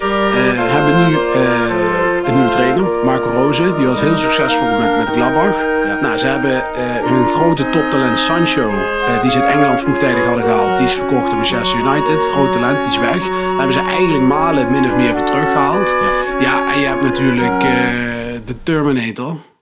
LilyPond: <<
  \new Staff \with { instrumentName = "flute" } { \time 4/4 \tempo 4 = 107 d''4 f''4 d''4 c''4 | f''4 d''2 dis''4 | f''4 g''2. | gis''8 ais''4 gis''2~ gis''8 |
fis''8 f''4 cis''4 fis''4 gis''8~ | gis''8 ais''2 gis''4 ais''8~ | ais''4. gis''4. fis''4 | gis''2. fis''4 | }
  \new Staff \with { instrumentName = "oboe" } { \time 4/4 ais'4 c''4. ais'8 a'4 | c''4 ais'2.~ | ais'1~ | ais'4. dis''2 c''8~ |
c''8 cis''4 gis'4 ais'4 cis''8~ | cis''1~ | cis''2~ cis''8 b'8 a'4 | d''4 cis''4. b'8 ais'4 | }
  \new Staff \with { instrumentName = "clarinet" } { \time 4/4 g'4 f'2.~ | f'2. dis'4~ | dis'8 d'8 dis'2.~ | dis'8 f'4 dis'2 gis'8~ |
gis'4. f'4 fis'4. | f'8 fis'2~ fis'8 f'8 fis'8~ | fis'2 f'4 fis'4~ | fis'2 f'4 cis'4 | }
  \new Staff \with { instrumentName = "bassoon" } { \time 4/4 g4 a4 ais4 f4 | a4 ais4. gis8 g8 dis8 | ais4 dis2~ dis8 dis'8~ | dis'8 d'4 c'2 gis8~ |
gis8 cis'4. b8 ais8 fis8 cis'8~ | cis'8 fis8 gis8 ais8 fis8 cis'4 fis8~ | fis4. cis'4 d'4 cis'8 | b4 cis'4 cis4 fis4 | }
>>